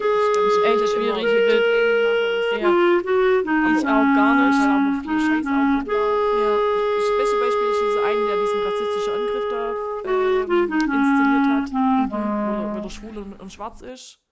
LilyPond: \new Staff \with { instrumentName = "clarinet" } { \time 4/4 \tempo 4 = 149 gis'2. ais'4~ | ais'2~ ais'8 f'4 fis'8~ | fis'8 dis'4 cis'2~ cis'8~ | cis'8 dis'4 cis'4 gis'4.~ |
gis'1~ | gis'1~ | gis'4 fis'4 f'8 dis'8 cis'4~ | cis'4 c'4 gis2 | }